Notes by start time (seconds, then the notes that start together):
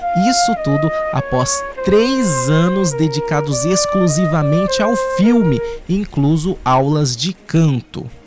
0.00 F5
0.56 D#5
1.15 C#5
1.76 C5
2.90 A#4
3.51 D5
4.06 D#5
4.39 D5
4.67 C5
5.22 A#4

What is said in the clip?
Isso tudo após três anos dedicados exclusivamente ao filme, incluso aulas de canto.